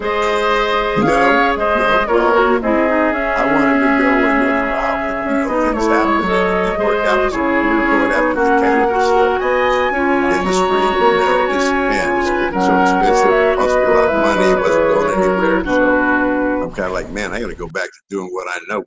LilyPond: <<
  \new Staff \with { instrumentName = "flute" } { \time 4/4 \tempo 4 = 115 dis''2 f''4 dis''4 | cis''4 dis''4 e''2~ | e''2~ e''8 dis''8 cis''4 | dis''2 cis''2 |
fis''2 gis''2 | ais''2 gis''2 | fis''4. e''8 dis''4 e''8 dis''8 | cis''2 b'2 | }
  \new Staff \with { instrumentName = "oboe" } { \time 4/4 c''2 cis''4 c''4 | ais'4 gis'2.~ | gis'2. cis''4~ | cis''4 c''4 gis'2 |
fis'8 gis'8 ais'4 dis''4 cis''4~ | cis''2.~ cis''8 b'8 | ais'4 cis''4 b'2~ | b'4 ais'4 fis'2 | }
  \new Staff \with { instrumentName = "clarinet" } { \time 4/4 gis'1 | f'8 fis'8 e'8 dis'8 cis'2~ | cis'2~ cis'8 dis'8 e'4 | a'4 gis'8 fis'8 e'4. dis'8 |
cis'4 fis'2 f'4 | fis'2. f'4 | cis'4 fis'2 e'8 fis'8 | gis'4 fis'8 e'8 d'2 | }
  \new Staff \with { instrumentName = "bassoon" } { \time 4/4 gis2 cis'4 gis4 | ais4 c'4 cis'2 | cis2 cis'8 b8 a8 gis8 | fis4 gis4 cis4 cis'8 b8 |
ais2 b4 cis'4 | fis8 gis8 ais8 b8 cis'4 cis4 | fis4 ais4 b8 ais8 gis8 fis8 | e4 fis4 b,2 | }
>>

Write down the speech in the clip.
No, no. Um, I wanted to go another route, but you know things happened and it didn't work out. Was we were going after the cannabis uh, Yeah. industry, and uh, it just man, it was getting so expensive. It cost me a lot of money. It wasn't going anywhere. So I'm kind of like, man, I got to go back to doing what I know